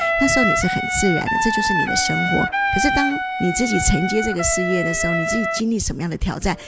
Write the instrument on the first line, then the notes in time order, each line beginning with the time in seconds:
trumpet
0.00 E5
0.61 F#5
1.25 A5
1.87 F#5
2.51 G5
3.11 F#5
4.38 E5